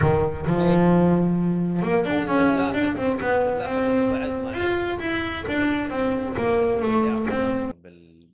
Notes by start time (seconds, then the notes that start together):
0.01 D#3
0.47 F3
1.82 A#3
2.05 D4
2.27 C#4
2.73 D4
2.96 C4
3.20 B3
3.64 C4
4.53 F4
4.99 E4
5.48 D4
5.90 C4
6.37 A#3
6.81 A3
7.30 C4